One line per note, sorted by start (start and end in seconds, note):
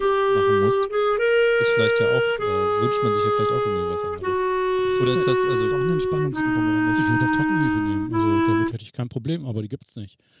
0.00 0.89 G4
0.90 1.18 G#4
1.18 2.38 A#4
2.38 4.18 G#4
4.21 6.31 F#4
6.31 8.10 D#4
8.10 8.70 E4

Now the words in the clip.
machen musst, ist vielleicht ja auch, äh, wünscht man sich ja vielleicht auch irgendwie was anderes. Aber das Oder ist das, eine, das ist also, auch eine Entspannungsübung, oder nicht? Ich würde auch Trockenhefe nehmen, also damit hätte ich kein Problem, aber die gibt's nicht.